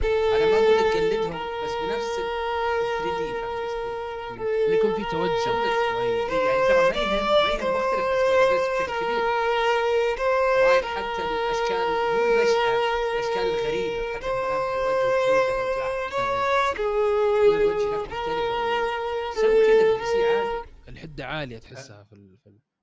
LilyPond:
\new Staff \with { instrumentName = "violin" } { \time 4/4 \tempo 4 = 93 a'2 ais'2~ | ais'2~ ais'8. a'4 ais'16~ | ais'4.~ ais'16 c''4 d''4 c''16~ | c''4.~ c''16 ais'2 c''16~ |
c''8. ais'2.~ ais'16~ | ais'2 c''2~ | c''4 cis''4 gis'2 | ais'2 a'4 ais'4 | }